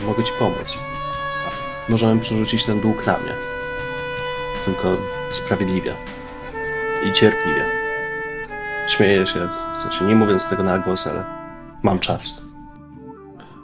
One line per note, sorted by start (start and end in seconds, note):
0.00 0.64 B4
0.64 1.94 C#5
1.96 6.52 B4
6.52 8.48 A4
8.48 9.13 G#4
9.15 11.76 E4